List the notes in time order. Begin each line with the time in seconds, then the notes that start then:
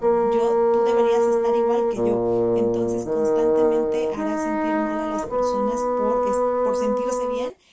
0.00 A#3
1.94 A#2
3.05 D#3
4.16 D#4
5.29 B3